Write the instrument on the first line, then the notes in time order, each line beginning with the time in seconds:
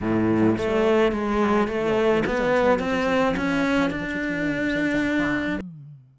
cello
0.00 A2
0.57 A3
1.12 G#3
1.67 A3
2.26 B3
2.79 C4
3.36 C#4
3.90 D4